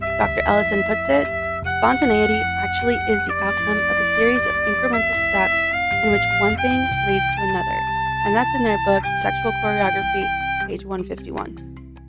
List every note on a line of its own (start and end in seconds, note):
0.01 1.64 E5
1.64 3.28 F#5
3.28 4.92 D5
4.92 5.73 E5
5.73 6.55 F5
6.57 7.37 G5
7.37 9.01 A5
9.03 10.67 G5